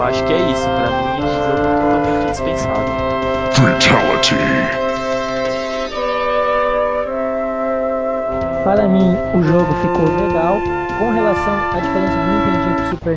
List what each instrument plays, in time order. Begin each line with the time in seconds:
0.00 bassoon C3, clarinet G4, oboe C5, flute E5
0.59 flute F5
0.90 flute G5
1.16 bassoon D3, clarinet D4, flute F5
1.78 oboe B4
2.34 bassoon C3, clarinet G4, oboe C5, flute E5
4.71 bassoon C4
5.90 bassoon B3, oboe D5, flute D5
7.04 bassoon C4, oboe C5, flute E5
8.25 bassoon C3
9.41 bassoon F3, clarinet F4, flute A5
10.61 bassoon F4
11.18 oboe D5
11.77 bassoon C#4, clarinet E4, oboe E5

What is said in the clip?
acho que é isso. Pra mim é um jogo totalmente dispensável. Para mim, o jogo ficou legal. Com relação à diferença do Nintendinho pro Super